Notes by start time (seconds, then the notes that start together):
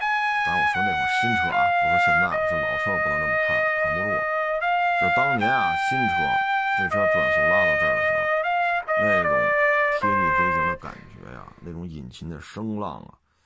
0.00 G#5
0.74 F#5
1.51 F5
2.30 D#5
4.60 F5
5.40 G5
6.90 D#5
8.43 F5
8.87 D#5
9.23 D5
10.02 C5